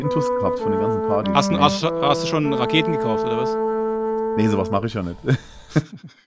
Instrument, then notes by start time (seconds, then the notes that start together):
bassoon
0.00 B3
0.58 A3
1.22 G3
1.80 E3
2.42 A3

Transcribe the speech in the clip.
Intus gehabt von den ganzen Partys. Hast, du- nee. hast, hast du schon Raketen gekauft oder was? nee, sowas mache ich ja nicht.